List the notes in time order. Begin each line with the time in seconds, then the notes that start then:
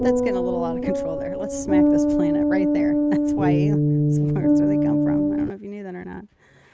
0.00 B3
0.83 C#4
1.68 D4
3.38 D3
4.40 D4